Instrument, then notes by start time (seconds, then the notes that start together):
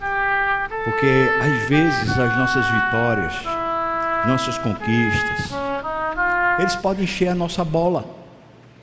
oboe
0.00 G4
0.70 A4
1.71 G4
2.06 F#4
3.43 E4
4.79 G#4
5.50 C#4
5.82 D#4
6.15 F4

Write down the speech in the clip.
porque às vezes as nossas vitórias, as nossas conquistas, eles podem encher a nossa bola.